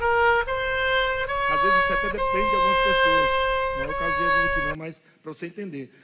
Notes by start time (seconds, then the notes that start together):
0.00 A#4
0.47 C5
1.27 C#5
2.17 C5
3.88 C#5